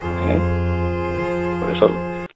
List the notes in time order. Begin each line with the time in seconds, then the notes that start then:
0.00 F2 F4 G#4 C5
1.16 F3